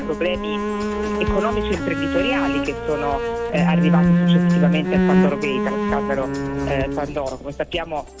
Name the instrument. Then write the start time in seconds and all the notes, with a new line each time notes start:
cello
0.00 G#3
1.78 C#4
2.67 A#3
3.53 F3
4.84 F#3
5.28 G#3
6.16 C#3